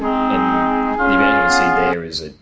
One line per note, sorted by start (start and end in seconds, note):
0.00 0.97 G#3
0.00 0.98 C4
0.00 0.97 D#4
0.00 1.93 G#4
0.97 1.93 C#3
0.97 1.46 C#4
0.97 1.93 F4
1.46 1.93 B3